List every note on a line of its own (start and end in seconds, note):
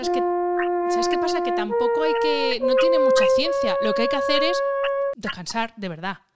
0.01 1.69 F4
1.69 2.54 A#4
2.59 3.43 C5
3.43 5.14 C#5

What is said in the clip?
Es que, ¿sabes qué pasa? Que tampoco hay que. No tiene mucha ciencia. Lo que hay que hacer es descansar de verdad.